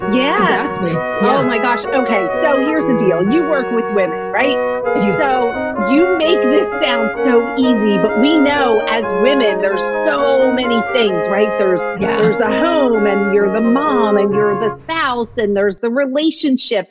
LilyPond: <<
  \new Staff \with { instrumentName = "trumpet" } { \time 4/4 \tempo 4 = 130 cis''2 dis''4 e''4 | fis''8 e''8 dis''4 cis''2~ | cis''4. dis''4 f''4 fis''8~ | fis''8 f''4 dis''4 f''4 fis''8 |
f''8 dis''4 f''4 g''4 gis''8~ | gis''8. ais''16 gis''4 fis''4 f''4 | dis''4. f''8 fis''8 f''8 dis''4 | f''4 dis''2 cis''4 | }
  \new Staff \with { instrumentName = "horn" } { \time 4/4 ais'2 b'2 | cis''4. b'4. ais'4~ | ais'4. b'2 cis''8 | dis''8 cis''4 c''4 cis''4 ais'8~ |
ais'4 gis'4. cis''4.~ | cis''4 c''4 ais'4 gis'8 ais'8 | c''2 ais'4. gis'8~ | gis'4 ais'4 gis'2 | }
  \new Staff \with { instrumentName = "trombone" } { \time 4/4 fis'2. gis'4 | fis'4. gis'16 a'16 gis'4 fis'4~ | fis'2~ fis'8 gis'4 fis'8 | dis'8 f'8 fis'8 gis'2 cis'8~ |
cis'8 dis'2 cis'8 dis'8 f'8~ | f'8 dis'8 f'8 dis'8 cis'8 dis'8 f'8 g'8 | gis'2 cis'4 dis'4 | cis'4. c'16 ais16 c'4 f'4 | }
  \new Staff \with { instrumentName = "tuba" } { \time 4/4 fis2 b8 ais8 gis4 | ais4 b4 e4 fis4~ | fis4. b4 ais8 gis8 ais8 | c'8 cis'4 gis4 cis'4 ais8~ |
ais8 c'4 cis'8 c'8 ais4 gis8~ | gis2 ais8 c'8 cis'4 | gis2 ais4 c'4 | cis'4 fis4 gis4 cis4 | }
>>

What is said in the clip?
Yeah. Exactly. Oh yeah. Oh my gosh. Okay. So here's the deal. You work with women, right? I do. So you make this sound so easy, but we know as women, there's so many things, right? There's yeah. there's a home and you're the mom and you're the spouse and there's the relationship